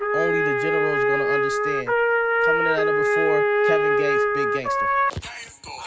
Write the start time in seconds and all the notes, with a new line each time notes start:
0.00 G#4
1.87 A#4
2.77 G#4
4.64 C#5